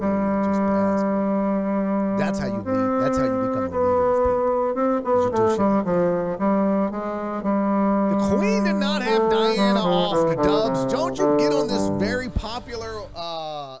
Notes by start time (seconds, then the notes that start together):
0.00 G3
2.64 C4
3.70 B3
4.74 C4
5.04 B3
5.31 A3
5.56 G3
5.84 F3
6.38 G3
6.90 G#3
7.43 G3
9.04 A3
9.55 G3
9.81 F3
10.09 E3
10.36 D3
10.61 C3
11.17 D3
11.66 G2